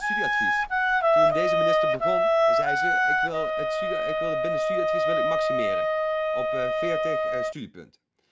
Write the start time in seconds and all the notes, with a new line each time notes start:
0.00 G#5
0.70 F#5
1.01 E5
1.30 D#5
1.99 E5
2.64 F#5
3.31 D#5